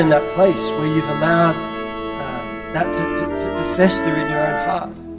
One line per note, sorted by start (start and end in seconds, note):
0.01 2.80 A3
0.01 2.81 A4
0.01 2.81 C#5
0.01 2.79 E5
2.79 3.78 D4
2.79 3.28 F4
2.79 3.28 A4
2.79 3.28 D5
3.28 3.52 G4
3.28 3.77 A#4
3.28 4.27 E5
3.52 3.77 F4
3.77 4.27 C#4
3.77 4.26 E4
3.77 4.75 A4
4.27 4.75 D4
4.27 4.75 F5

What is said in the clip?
in that place, where you've allowed uh, that to, to, to fester in your own heart,